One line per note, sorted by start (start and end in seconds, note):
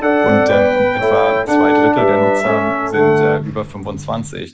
0.00 0.24 D4
0.00 0.49 A4
0.00 0.74 D5
0.00 0.48 F#5
0.27 0.51 C4
0.48 1.00 B3
0.48 0.98 B4
0.48 1.46 G5
0.74 0.97 B4
0.97 1.48 A3
0.97 1.45 E4
0.97 1.46 C#5
1.45 2.43 D4
1.45 1.97 D4
1.45 1.95 A4
1.45 1.96 F#5
1.96 2.46 G3
1.96 2.45 B4
1.96 2.92 E5
2.45 2.94 A3
2.45 2.93 C#4
2.45 3.44 A4
2.92 3.43 D3
2.92 3.42 A3
2.92 3.41 F#5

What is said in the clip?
und ähm, etwa zwei Drittel der Nutzer sind äh, über 25.